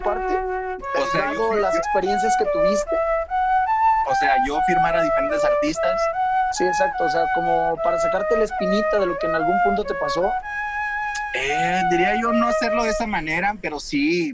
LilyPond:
\new Staff \with { instrumentName = "flute" } { \time 4/4 \tempo 4 = 147 fis'2 cis''4.~ cis''16 dis''16 | e''8 gis''8 fis''4 d''4 e''4 | fis''4 a''4 g''4 fis''4 | e''4 d''4 e''4 fis''4 |
gis''4 fis''2 e''4 | dis''8. fis''16 dis''4 cis''8 dis''8 f''4 | cis''4 fis''8 gis''2~ gis''8 | fis''2 dis''2 | }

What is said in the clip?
parte? O sea, las experiencias que tuviste? O sea, yo firmar a diferentes artistas. Sí, exacto. O sea, como para sacarte la espinita de lo que en algún punto te pasó. Eh, diría yo no hacerlo de esa manera, pero sí